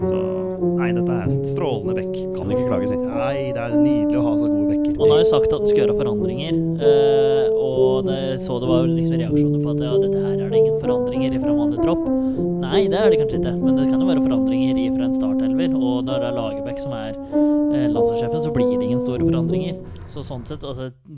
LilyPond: \new Staff \with { instrumentName = "tuba" } { \time 4/4 \tempo 4 = 97 fis4 f4 cis4 fis4 | b4 cis'4 d'2 | a4 gis4 fis8 e8 a4~ | a8 g8 fis4 e4 d4 |
g4 a8 b8 c'8 d'8 e'8 c'8 | f8 g8 a8 f8 c'2~ | c'2 cis'2 | d'4 ais4 b4 e8 fis8 | }